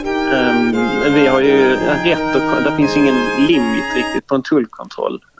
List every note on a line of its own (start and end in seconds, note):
0.00 0.70 D#4
0.00 0.70 G4
0.00 0.72 A#4
0.00 0.73 G5
0.70 1.40 G#3
0.70 1.06 G#4
0.70 1.40 C5
0.70 1.42 F5
1.07 1.42 D4
1.40 1.74 G3
1.40 3.51 D#4
1.40 1.75 A#4
1.40 2.81 G5
1.77 2.09 F3
1.77 2.12 G#4
2.09 2.79 D#3
2.09 2.80 A#4
2.80 3.50 G#3
2.80 3.50 C5
2.80 3.50 G#5
3.50 4.19 C#4
3.50 3.86 C#4
3.50 4.19 G#4
3.50 4.19 A#5
3.86 4.19 D#4